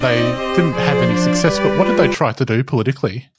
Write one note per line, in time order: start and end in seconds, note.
0.00 0.71 C4
0.00 0.35 D#4
0.00 0.33 D5
0.00 0.73 D#5
0.36 0.72 G4
0.36 1.43 C5
0.72 1.46 F3
0.72 1.07 G#4
0.72 2.14 D5
1.07 1.43 D4
1.43 2.14 G3
1.43 1.80 G4
1.43 2.14 B4
1.81 2.14 F4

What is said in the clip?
They didn't have any success, but what did they try to do politically?